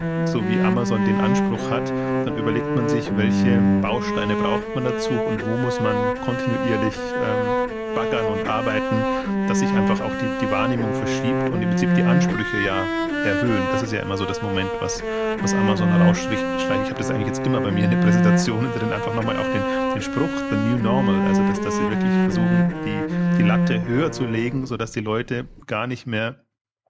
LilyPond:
\new Staff \with { instrumentName = "cello" } { \time 4/4 \tempo 4 = 78 e8 fis8 g4 c4 d4 | g,4 gis4 a4 b4 | c'4 b4 a4 c'4 | g4 c'4 c4 f4 |
f'8 e'8 d'8 c'8 ais4. a8 | g8 f8 c'4 c4 f4 | ais4 c'4 cis'4 g4 | gis8 fis8 f8 dis8 f4 ais,4 | }